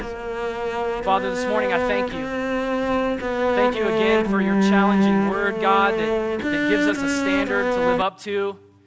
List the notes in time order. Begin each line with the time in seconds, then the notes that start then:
0.00 A#3
1.03 B3
2.11 C4
3.20 B3
3.73 A3
4.25 G3
5.32 A3
6.42 D4
6.95 C#4
7.47 B3